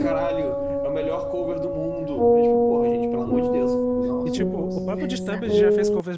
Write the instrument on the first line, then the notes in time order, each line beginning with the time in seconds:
tuba
0.00 C#4
2.17 A#3
3.29 B3
4.36 F#3
5.47 G#3